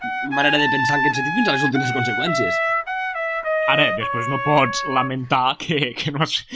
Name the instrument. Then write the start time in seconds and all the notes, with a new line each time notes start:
trumpet
0.00 F#5
0.30 G#5
0.57 A5
1.14 G#5
1.74 F#5
2.26 E5
2.86 F#5
3.14 E5
3.43 D#5
4.00 C#5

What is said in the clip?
manera de pensar en aquest sentit fins a les últimes conseqüències. Ara, després no pots lamentar que, que, no, has,